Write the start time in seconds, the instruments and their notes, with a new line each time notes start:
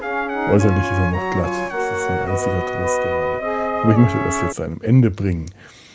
0.00 saxophone C#4, bassoon C#4, flute G#4, trumpet F5
0.28 saxophone D#4, trumpet F#5
0.56 saxophone F4, flute C#5, trumpet G#5
1.13 bassoon F#3, saxophone F#4, trumpet A#5
1.41 saxophone F4, trumpet G#5
1.70 bassoon A#3, saxophone F#4, trumpet F#5
2.27 bassoon B3, flute B4, trumpet D#5
3.39 bassoon C4, saxophone G#4, flute D#5
3.95 bassoon C#4, flute C#5, trumpet E5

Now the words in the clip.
Äußerlich ist er noch glatt. Das ist mein einziger Trost gerade. Aber ich möchte das jetzt zu einem Ende bringen.